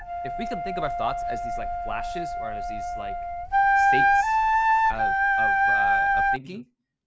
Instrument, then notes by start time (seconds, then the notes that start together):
flute
0.00 F5
3.51 G5
4.21 A5
4.97 G5